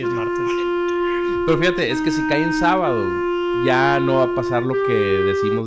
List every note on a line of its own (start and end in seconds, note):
0.00 1.86 F4
1.86 2.80 D#4
2.81 4.68 F4
4.69 5.61 G4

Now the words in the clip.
es martes. Pero fíjate, es que si cae en sábado, ya no va a pasar lo que decimos